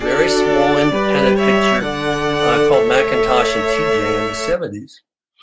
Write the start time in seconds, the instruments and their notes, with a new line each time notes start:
0.00 cello D4, viola F#4, violin A4 D5
0.91 cello G3, viola G4, violin B4
1.36 violin C#5 E5
1.80 cello D3, viola A4, violin D5 F#5
2.71 cello A3, violin C#5 E5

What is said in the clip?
very small independent picture uh, called Mackintosh and TJ in the 70s.